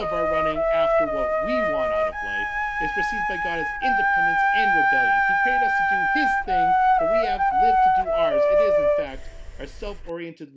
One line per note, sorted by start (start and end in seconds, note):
0.00 0.53 D#5
0.54 1.05 E5
1.05 2.11 D#5
2.11 3.80 G#5
3.80 6.44 G5
6.46 6.98 F#5
6.98 7.22 E5
7.22 7.35 F#5
7.37 7.50 G5
7.50 8.03 F#5
8.04 8.30 E5
8.30 9.09 D5